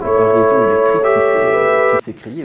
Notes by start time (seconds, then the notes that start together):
0.00 A3 E4 C#5
1.03 G4 E5
1.52 B4